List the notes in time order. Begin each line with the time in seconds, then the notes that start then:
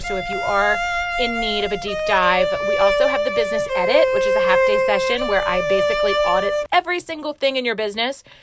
0.03 F5
1.87 D#5
2.22 D5
3.68 C5
5.16 D5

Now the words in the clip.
So if you are in need of a deep dive, we also have the business edit, which is a half day session where I basically audit every single thing in your business.